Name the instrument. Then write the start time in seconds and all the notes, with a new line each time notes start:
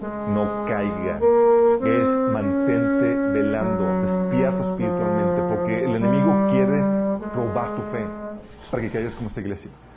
bassoon
0.00 G#3
1.19 A#3
1.78 C4
2.38 C#4
3.58 F#3
4.78 F3
5.99 G3
7.19 G#3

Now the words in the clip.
no caiga. Es mantente velando, despierto espiritualmente, porque el enemigo quiere robar tu fe para que caigas como esta iglesia.